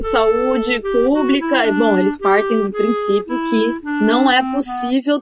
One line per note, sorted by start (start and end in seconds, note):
0.01 0.82 A4
0.82 1.09 G4
1.12 1.38 F#4
1.38 1.62 E4
1.62 2.16 D4
2.19 2.70 G4
2.70 3.25 G#4
3.25 3.80 E4
3.82 4.33 D4
4.33 4.60 C4
4.64 4.92 B3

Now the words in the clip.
saúde pública. Bom, eles partem do princípio que não é possível